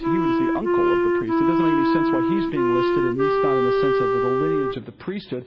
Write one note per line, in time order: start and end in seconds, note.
0.00 0.62 E4
0.62 1.25 F4
1.25 2.52 E4
2.52 3.15 F4
3.15 4.75 G4